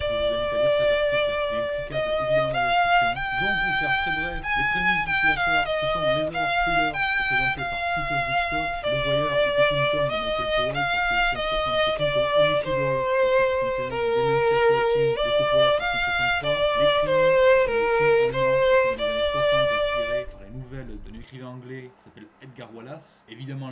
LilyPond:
\new Staff \with { instrumentName = "violin" } { \time 4/4 \tempo 4 = 95 d''2. dis''4 | f''4 g''2 gis''4 | g''8 f''8 dis''4 f''4 g''4 | f''2 d''2 |
dis''4 f''4 dis''4 d''4 | c''2 ais'2 | d''4 f''4 d''4 c''4 | ais'4 c''4 d''2 | }